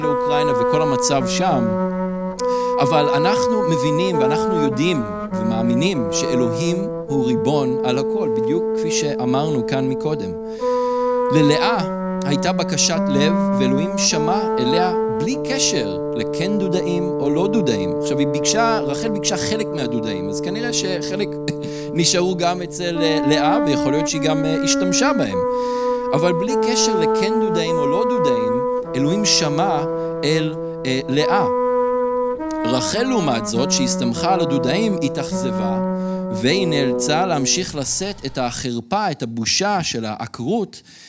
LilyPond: \new Staff \with { instrumentName = "bassoon" } { \time 4/4 \tempo 4 = 51 b4 fis4 b4. a8 | gis8 fis8 e4 a2~ | a4 b4 fis4 g4 | a4 d2.~ |
d2.~ d8 d'8~ | d'8 cis'4 b4 a4 b8~ | b8 e2 b4 dis'8 | gis8 fis8 e4 fis4 b,4 | }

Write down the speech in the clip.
לאוקראינה וכל המצב שם. אבל אנחנו מבינים ואנחנו יודעים ומאמינים שאלוהים הוא ריבון על הכל, בדיוק כפי שאמרנו כאן מקודם. ללאה הייתה בקשת לב, ואלוהים שמע אליה בלי קשר לכן דודאים או לא דודאים. עכשיו היא ביקשה, רחל ביקשה חלק מהדודאים, אז כנראה שחלק נשארו גם אצל אה, לאה, ויכול להיות שהיא גם אה, השתמשה בהם. אבל בלי קשר לכן דודאים או לא דודאים, אלוהים שמע אל אה, לאה. רחל לעומת זאת, שהסתמכה על הדודאים, התאכזבה, והיא נאלצה להמשיך לשאת את החרפה, את הבושה של העקרות,